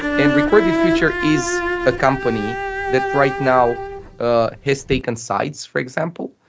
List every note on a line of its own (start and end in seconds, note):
0.00 0.49 D4
0.49 0.98 E4
0.98 1.98 F4
1.99 3.99 G4